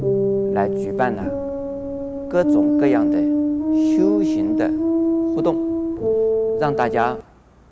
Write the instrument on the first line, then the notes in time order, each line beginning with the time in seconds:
tuba
0.00 G3
1.22 C#4
2.41 D4
3.59 D#4
4.77 E4
6.00 A3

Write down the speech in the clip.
来举办呢各种各样的修行的活动，让大家